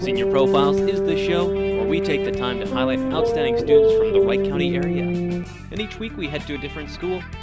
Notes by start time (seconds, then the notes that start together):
0.00 G3
2.69 C4
3.17 A#3
3.66 A3
4.10 G3
4.52 F3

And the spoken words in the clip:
Senior Profiles is the show where we take the time to highlight outstanding students from the Wright County area. And each week we head to a different school.